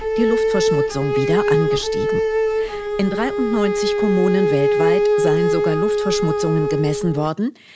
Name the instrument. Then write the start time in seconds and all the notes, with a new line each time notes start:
viola
0.00 A4
0.90 G#4
1.82 A4
2.68 G#4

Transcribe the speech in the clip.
die Luftverschmutzung wieder angestiegen. In 93 Kommunen weltweit seien sogar Luftverschmutzungen gemessen worden,